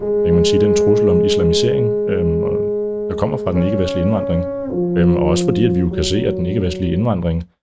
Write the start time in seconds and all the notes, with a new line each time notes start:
0.00 G#3
3.52 C#4
4.71 F3
5.90 F#3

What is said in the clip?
kan man sige, den trussel om islamisering, øhm, og der kommer fra den ikke-vestlige indvandring. Øhm, og også fordi, at vi jo kan se, at den ikke-vestlige indvandring